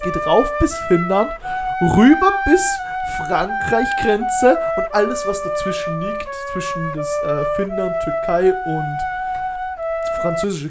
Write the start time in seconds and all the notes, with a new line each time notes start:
0.00 D5
0.69 E5
1.41 F#5
2.08 G5
2.77 F#5
3.47 G5
4.19 F#5
4.53 E5
4.89 D5
6.25 C#5
6.96 D5
7.68 E5
8.38 F#5
9.77 E5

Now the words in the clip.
geht rauf bis Finnland, rüber bis Frankreich-Grenze und alles, was dazwischen liegt, zwischen das äh, Finnland, Türkei und die französische